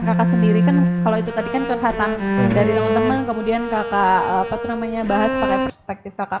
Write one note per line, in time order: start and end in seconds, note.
0.00 1.26 F3
1.26 1.89 A#3
1.91 2.19 A3
2.19 2.50 G3
2.52 3.14 A3
3.14 5.04 A#3
5.08 5.70 C4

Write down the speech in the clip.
kakak sendiri kan kalau itu tadi kan curhatan Hmm, dari teman-teman, kemudian kakak eh, apa tuh namanya bahas pakai perspektif kakak.